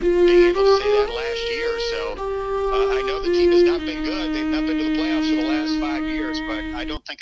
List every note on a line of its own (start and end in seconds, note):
0.01 0.54 F4
0.54 0.80 G4
0.80 1.06 G#4
1.06 2.13 A#4
2.17 3.24 G4
3.24 3.78 F4
3.78 6.97 D#4